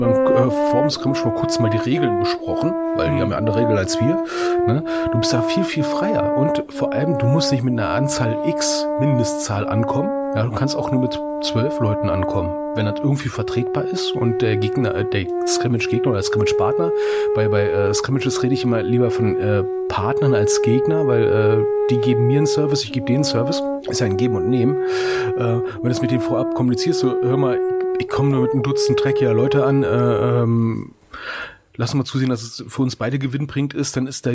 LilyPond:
\new Staff \with { instrumentName = "horn" } { \time 4/4 \tempo 4 = 63 c'8 d'8 e'4 f'8 e'4 d'8 | e'8 f'8 e'4 d'4 cis'4 | d'2 cis'4 d'4~ | d'2 fis'2 |
f'8 fis'8 gis'2 fis'4~ | fis'4 gis'2. | cis'4 fis'2 e'4 | fis'4. gis'16 a'16 gis'2 | }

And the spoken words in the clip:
wir äh, vor dem Scrimmage noch kurz mal die Regeln besprochen, weil mhm. die haben ja andere Regeln als wir. Ne? Du bist da viel, viel freier und vor allem, du musst nicht mit einer Anzahl X Mindestzahl ankommen. Ja, du kannst auch nur mit zwölf Leuten ankommen, wenn das irgendwie vertretbar ist und der Gegner, äh, der Scrimmage-Gegner oder Scrimmage-Partner, bei, bei äh, Scrimmages rede ich immer lieber von äh, Partnern als Gegner, weil äh, die geben mir einen Service, ich gebe denen einen Service. Ist ja ein Geben und Nehmen. Äh, wenn du es mit denen vorab kommunizierst, so, hör mal, ich, ich komme nur mit einem Dutzend dreckiger Leute an, äh, ähm, lass uns mal zusehen, dass es für uns beide Gewinn bringt ist, dann ist der,